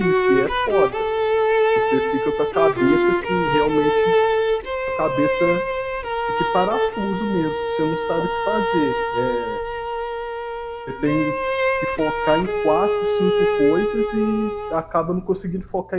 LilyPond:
\new Staff \with { instrumentName = "violin" } { \time 4/4 \tempo 4 = 130 fis'4 b'8 g'8 a'2~ | a'4. g'8 f'4 ais'4 | a'2 c''2~ | c''4 ais'4. a'8 ais'4~ |
ais'1~ | ais'1 | c''2 ais'4 gis'4~ | gis'1 | }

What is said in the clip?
isso e é foda. Você fica com a cabeça assim, realmente a cabeça que parafuso mesmo, que você não sabe o que fazer. É, você tem que focar em quatro, cinco coisas e acaba não conseguindo focar